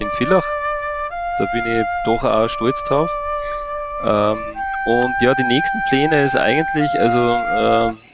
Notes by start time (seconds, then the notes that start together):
0.00 D5
1.10 F5
2.27 D5
4.53 G5
6.78 F5